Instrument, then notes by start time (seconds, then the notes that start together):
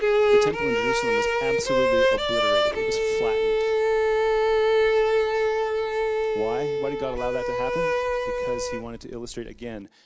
violin
0.00 G#4
0.53 A#4
1.65 C5
2.18 D5
2.74 A4
7.17 B4